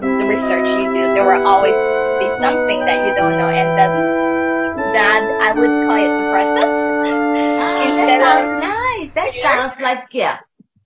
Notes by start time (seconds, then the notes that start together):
0.00 C4 E4 G4 E5
0.41 F#4 D#5
0.80 G4 E5
1.19 B3 F#5
1.60 A3 C5
2.37 B3 D#4 B4
2.79 G5
3.16 E3 E4
3.93 E4
4.75 C#4 A4 A5
5.52 D4 F#5
7.09 F5